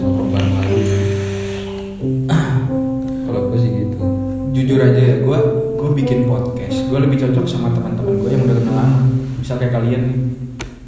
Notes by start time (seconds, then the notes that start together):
0.00 C4
0.66 G3
2.01 C3
2.68 C4
3.32 B3
3.99 C4
4.67 G#3
5.32 A3
6.01 B3
6.68 C4
7.33 F3
8.01 G3
8.65 C3